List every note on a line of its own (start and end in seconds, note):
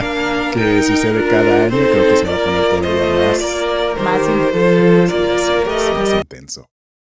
0.00 0.55 A#3
0.00 0.56 D4
0.00 1.67 A#4
0.00 0.56 F5
0.56 1.14 D#4
0.56 1.12 G5
1.12 1.69 D4
1.12 1.71 F4
1.12 1.68 A#4
1.68 2.25 C4
1.68 2.25 D#4
1.68 2.27 A4
1.68 2.24 C5
2.24 2.83 A#3
2.24 3.95 F4
2.24 2.83 A#4
2.24 2.81 D5
2.82 3.40 A3
2.82 3.40 C5
2.82 3.39 D#5
3.39 3.96 A#3
3.39 4.53 A#4
3.39 3.95 D5
3.95 4.53 D#3
3.95 4.53 G4
3.95 5.08 C5
4.53 5.10 F3
4.53 5.64 F4
4.53 5.08 A4
5.08 5.67 A#3
5.08 6.21 A#4
5.08 5.65 D5
5.64 5.95 A3
5.64 6.20 G4
5.64 6.22 D#5
5.96 6.22 G3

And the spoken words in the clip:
que sucede cada año, creo que se va a poner todavía más... Más intenso. Sí, así es, más intenso.